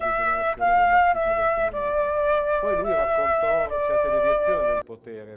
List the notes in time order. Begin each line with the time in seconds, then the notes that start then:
0.00 E5
0.59 F5
1.14 E5
1.72 D5
2.83 E5
3.69 D5